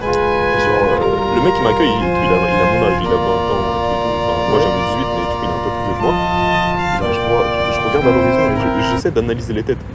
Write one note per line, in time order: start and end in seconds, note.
0.00 0.99 G#3
0.00 8.00 F4
0.00 1.00 B4
0.00 1.01 G#5
0.99 1.99 G3
0.99 1.99 A#4
0.99 2.00 A#5
1.99 3.00 F3
1.99 2.99 C5
1.99 3.00 G#5
3.00 6.00 A#3
3.00 6.01 D5
3.00 5.99 A#5
5.99 7.01 F3
5.99 6.76 D#5
5.99 6.99 A5
6.78 7.01 F5
7.01 8.01 A#3
7.01 8.01 D5
7.01 9.00 G5
8.00 9.00 C4
8.00 9.00 E4
8.00 8.52 C5
8.55 9.00 A#4